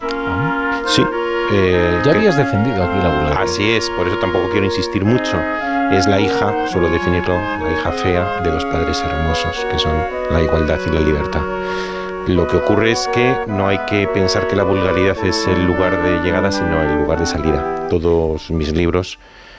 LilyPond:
<<
  \new Staff \with { instrumentName = "flute" } { \time 4/4 \tempo 4 = 107 ais'4. c''8 cis''4 dis''4 | f''2 cis''2~ | cis''4 dis''4 f''4 fis''4 | gis''2 fis''8 f''4.~ |
f''4 fis''8 f''8 dis''4 cis''4~ | cis''2 dis''8 e''8 fis''4 | e''2 d''4 cis''4 | d''4 b'4 a'4 g'4 | }
  \new Staff \with { instrumentName = "oboe" } { \time 4/4 f'2 ais'4 gis'4~ | gis'8 ais'8 c''4 ais'2~ | ais'4 gis'2 ais'8 c''8 | cis''4 c''8 cis''8 dis''8 c''8 cis''4~ |
cis''2~ cis''8 b'4. | ais'2 b'4 cis''4 | b'4 cis''4 b'4 a'4~ | a'4. g'4 fis'8 e'4 | }
  \new Staff \with { instrumentName = "clarinet" } { \time 4/4 cis'4. dis'8 f'4 dis'4 | cis'4 c'4 f'2~ | f'4 dis'4 cis'4. dis'8 | f'4 dis'4 gis'2~ |
gis'4 fis'2.~ | fis'1 | b4 fis'2 e'4 | d'2~ d'8 c'8 b4 | }
  \new Staff \with { instrumentName = "bassoon" } { \time 4/4 ais2. c'4 | cis'4 a4 ais2~ | ais4 c'4 cis'4 ais4 | f8 fis8 gis8 ais8 c'8 gis8 cis'4~ |
cis'8 b8 ais4 b4 fis4~ | fis2 b4~ b16 ais8. | gis4 ais4 b4 a8 g8 | fis8 d8 g4 d4 e4 | }
>>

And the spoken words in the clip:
Ah. Sí. Eh, Ya que- habías defendido aquí la vulgaridad. Así es, por eso tampoco quiero insistir mucho. Es la hija, suelo definirlo, la hija fea de dos padres hermosos, que son la igualdad y la libertad. Lo que ocurre es que no hay que pensar que la vulgaridad es el lugar de llegada, sino el lugar de salida. Todos mis libros